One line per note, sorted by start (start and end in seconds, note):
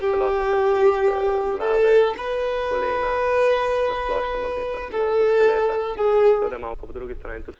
0.00 1.59 G4
1.59 2.14 A4
2.17 4.90 B4
4.91 5.96 A4
5.96 6.51 G#4